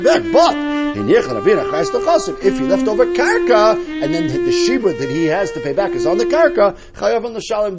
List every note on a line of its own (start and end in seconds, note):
0.00 0.23 F4
0.23 0.47 E4
0.48 0.96 D4
0.96 2.40 G4
2.41 2.89 C4
2.90 3.86 F4
3.86 4.32 D#4
4.32 4.80 F4
4.81 5.77 A#4
5.77 6.73 F4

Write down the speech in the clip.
back. But if he left over karka and then the shiba that he has to pay back is on the karka, chayav on the shalim,